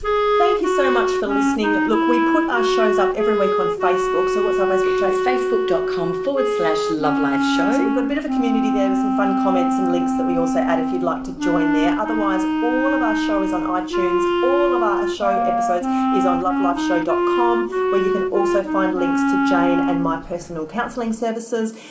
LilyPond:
\new Staff \with { instrumentName = "clarinet" } { \time 4/4 \tempo 4 = 95 gis'4 fis'4 cis'8 dis'8 e'4 | fis'4 gis'4 fis'2~ | fis'2 gis'4 cis'4~ | cis'4 c'2.~ |
c'2 d'4 dis'4~ | dis'2 f'2 | ais4 c'4 cis'8 dis'8 f'4 | fis'4 f'8 dis'8 cis'2 | }